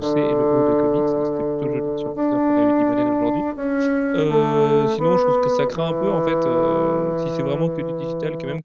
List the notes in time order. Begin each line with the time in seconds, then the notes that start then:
0.00 D3
2.15 D4
3.55 C#4
4.28 A3
4.97 B3
5.74 E3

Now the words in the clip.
C et le O de comics, et c'était plutôt joli sur le teaser qu'on a vu d'Imonen aujourd'hui. Euh, sinon, je trouve que ça craint un peu, en fait, si c'est vraiment que du digital, que même